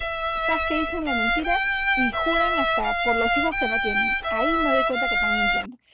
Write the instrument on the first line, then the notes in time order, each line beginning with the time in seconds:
violin
0.00 E5
1.06 F5
1.43 G5
2.12 E5
2.83 F5
3.51 G5
4.24 E5
4.92 F5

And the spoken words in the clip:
sabes que dicen la mentira y juran hasta por los hijos que no tienen. Ahí me doy cuenta que están mintiendo.